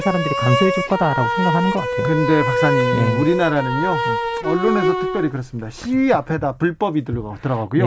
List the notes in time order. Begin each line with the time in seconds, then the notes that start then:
0.00 C#5
0.91 A#4
1.76 B4
3.56 A#4
4.43 F#4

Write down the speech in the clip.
사람들이 감수해 줄 거다라고 생각하는 것 같아요. 근데 박사님, 예. 우리나라는요 언론에서 특별히 그렇습니다. 시위 앞에다 불법이 들어가고요.